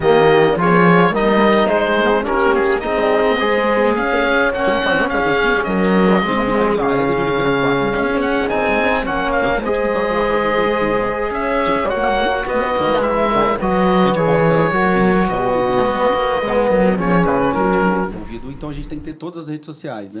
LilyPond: <<
  \new Staff \with { instrumentName = "oboe" } { \time 4/4 \tempo 4 = 106 dis''4 cis''4 dis''4 c''4 | ais'8 gis'8 dis''2 f''4 | fis''4 f''4 dis''2 | f''2~ f''8 fis''8 gis''4 |
fis''8 f''8 dis''2. | e''4 fis''4 dis''4 e''4 | dis''4 cis''2 dis''4~ | dis''2 cis''8 b'8 ais'4 | }
  \new Staff \with { instrumentName = "horn" } { \time 4/4 g'4 gis'4 ais'4 gis'4 | g'4 gis'4 c''4 cis''4~ | cis''4 gis'4 ais'4 gis'4~ | gis'1 |
cis''4 c''2. | cis''2 b'4. ais'8 | b'2 ais'4 b'4~ | b'4. ais'8 gis'4 fis'4 | }
  \new Staff \with { instrumentName = "trombone" } { \time 4/4 ais4 f'4 dis'2 | cis'4 dis'4 gis'2 | cis'2. c'4 | cis'2. dis'4 |
cis'4 gis'2.~ | gis'4 fis'2 e'4 | fis'4 gis'4 fis'2~ | fis'4 b4 cis'2 | }
  \new Staff \with { instrumentName = "cello" } { \time 4/4 dis4 f4 g4 gis4 | ais4 c'4 gis4 cis'4 | ais8 c'8 cis'4 fis4 gis4 | cis2 cis'4 c'4 |
ais4 gis2. | cis'4 ais4 b8 ais8 gis4 | fis4 e4 fis4 b,4 | b8 ais8 gis8 fis8 f8 cis8 fis4 | }
>>